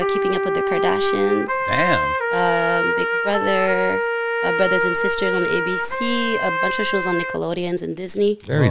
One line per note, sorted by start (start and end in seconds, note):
0.00 1.47 G4
1.47 2.20 C5
2.20 3.31 A#4
3.33 3.67 A4
3.67 5.89 A#4
5.90 7.38 C5